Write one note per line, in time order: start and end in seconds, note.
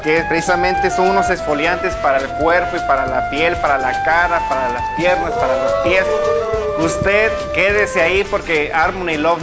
0.00 0.45 G#5
0.45 0.89 G5
0.89 1.34 F5
1.35 2.25 E5
2.27 3.68 F5
3.68 4.13 G5
4.15 5.04 A5
5.04 5.26 G5
5.27 5.47 F5
5.47 5.92 E5
5.94 6.39 D5
6.39 6.59 E5
6.59 7.71 D5
7.74 8.19 C5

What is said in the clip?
que precisamente son unos exfoliantes para el cuerpo y para la piel, para la cara, para las piernas, para los pies. Usted quédese ahí porque Harmony Love